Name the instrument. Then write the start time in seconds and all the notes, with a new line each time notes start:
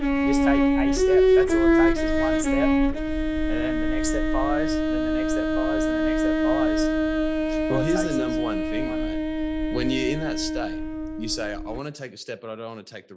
viola
0.00 C#4
0.97 F#4
1.48 E4
1.95 D#4
2.43 C#4
2.94 D#4